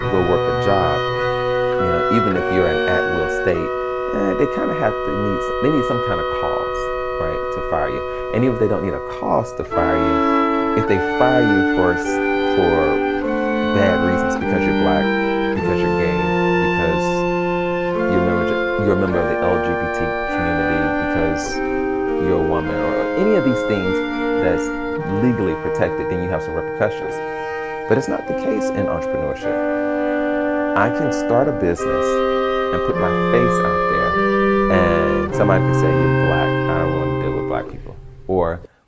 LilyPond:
<<
  \new Staff \with { instrumentName = "oboe" } { \time 4/4 \tempo 4 = 51 dis''4. e''8 fis''4 dis''4~ | dis''1~ | dis''16 e''4 fis''4 g''4 fis''8.~ | fis''16 g''4 a''2 f''8.~ |
f''16 g''2. f''8.~ | f''4~ f''16 g''2~ g''8.~ | g''2. dis''4 | d''2 c''2 | }
  \new Staff \with { instrumentName = "horn" } { \time 4/4 b'2 cis''4 b'4~ | b'1~ | b'16 a'2 g'4 c''8.~ | c''16 ais'4 a'8 ais'8 c''4.~ c''16~ |
c''16 d''2 g'4 c''8.~ | c''16 ais'2.~ ais'8. | c''4 d''2 c''4~ | c''4 b'4 g'2 | }
  \new Staff \with { instrumentName = "clarinet" } { \time 4/4 fis'1~ | fis'1~ | fis'16 e'4 d'2~ d'8 c'16~ | c'16 d'8 e'8 f'2~ f'8.~ |
f'4~ f'16 d'4 dis'4.~ dis'16~ | dis'16 d'4 dis'2~ dis'8.~ | dis'4 d'2 g'4 | gis'4 g'8 f'8 dis'2 | }
  \new Staff \with { instrumentName = "double bass" } { \time 4/4 b,4 b4 ais4 b4~ | b1~ | b16 cis'4 d'4 b4 a8.~ | a16 g4 f2 a8.~ |
a16 ais4 b4 c'8 ais8 gis8.~ | gis16 ais4 dis4.~ dis16 dis'4 | c'4 b2 c'4 | f4 g4 c2 | }
>>